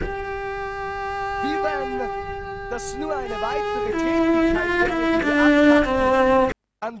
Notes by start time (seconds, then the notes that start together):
0.02 G4
3.27 G#4
3.92 E4
4.55 F4
4.89 E4
5.22 D4
5.85 C4